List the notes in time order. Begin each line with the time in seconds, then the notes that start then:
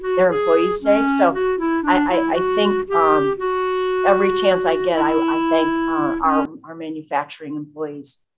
0.00 F#4
0.28 G#4
0.80 C#4
1.32 F#4
1.58 E4
1.82 D4
2.09 E4
2.32 F#4
2.87 G4
3.37 F#4
4.92 E4
6.22 C#4